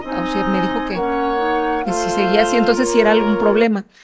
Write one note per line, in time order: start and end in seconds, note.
0.00 0.93 C4
0.00 0.95 D#4
0.00 0.91 D#5
0.00 0.96 G#5
0.93 1.84 A#3
0.93 1.37 C#4
0.93 1.84 C#5
0.93 1.84 F#5
1.37 1.82 D#4
1.84 2.76 A3
1.84 3.64 F4
1.84 2.74 C5
1.84 2.75 F5
2.74 3.64 A#3
2.74 3.64 A#4
2.74 3.64 C#5